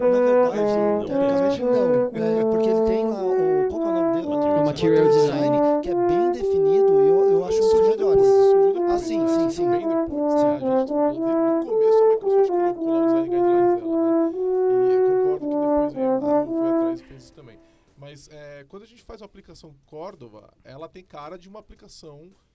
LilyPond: \new Staff \with { instrumentName = "horn" } { \time 4/4 \tempo 4 = 113 b4 gis4 cis'4 b4 | a2 fis'4 e'4 | d'4 a'4 d'4 f'4 | g'2 a'4 g'4~ |
g'8 f'8 e'4 f'8 e'8 d'4 | c'8 d'8 e'4 a'4 g'8 f'8 | e'4 f'4 e'4 fis'4~ | fis'4 d'4 c'8 d'8 e'4 | }